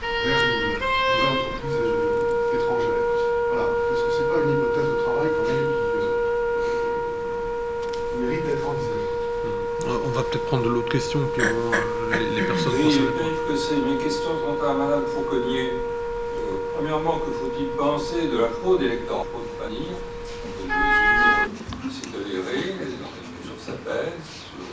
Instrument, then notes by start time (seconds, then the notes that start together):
oboe
0.01 A#4
0.80 C5
1.60 A#4
20.68 G#4